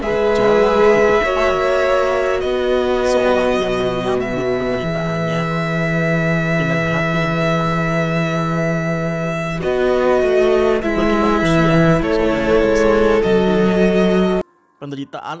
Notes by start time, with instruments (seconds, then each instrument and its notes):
0.00 cello G#3, viola G#4, violin B4 E5
1.23 cello A#3, viola F#4, violin C#5
2.40 cello B3, violin B4 D#5
3.60 cello B2
4.20 violin E5
4.81 cello E3, viola G#4
9.60 cello B3, viola F#4, violin D#5
10.22 cello A3
10.81 cello G#3, viola E4, violin E5
11.42 cello E3
12.01 cello A3, violin A4 C#5
12.62 cello G#3
13.22 cello F#3, viola F#4, violin D#5